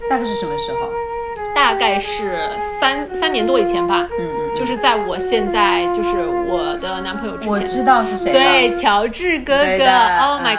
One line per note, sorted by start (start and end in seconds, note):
0.00 1.36 A#4
1.36 1.67 G#4
1.67 2.01 G4
2.03 3.05 G#4
3.06 3.38 F#4
3.38 4.06 F4
4.09 4.75 A#4
4.75 5.09 G#4
5.12 5.45 F#4
5.45 6.78 F4
6.78 7.47 C#4
7.52 8.18 F#4
8.18 8.86 F4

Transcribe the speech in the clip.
大概是什么时候？大概是三三年多以前吧，嗯嗯，就是在我现在就是我的男朋友之前。的，我知道是谁。对，乔治哥哥，Oh my 嗯。